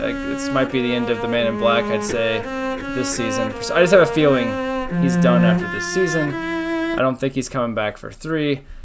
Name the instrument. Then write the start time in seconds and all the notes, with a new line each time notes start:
cello
0.00 C#4
0.69 A#3
1.39 G#3
2.12 A#3
2.44 C4
2.81 C#4
3.16 C4
3.51 A#3
4.19 C4
4.90 F3
5.59 F4
6.30 E4